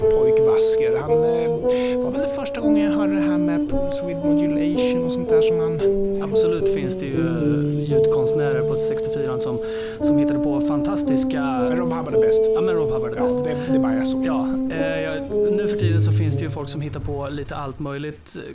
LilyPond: \new Staff \with { instrumentName = "tuba" } { \time 4/4 \tempo 4 = 114 a2 ais4 b4 | cis'4 d'2 cis'4 | d'4 b4 a4 g4 | a8 g8 fis8 e8 d4 a4~ |
a2. d'4~ | d'4 c'4 b4 a4~ | a4 b4 c'2 | cis'4 gis4 gis,4 cis4 | }